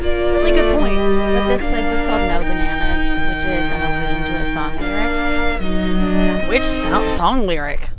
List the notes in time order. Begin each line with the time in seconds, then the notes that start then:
0.00 A#3 F4 A#4 D5
0.40 A3
0.78 G3 G4 D#5
1.60 A#3 D4 F5
2.40 D#4 G5
3.17 D#3
4.78 A#3 D4 F5
5.59 F#3 D#4 D#5
5.98 D4
6.41 C4 D#4
6.81 A4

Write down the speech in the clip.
It's a really good point. But this place was called No Bananas, which is an allusion to a song lyric. Half- Which song, song lyric?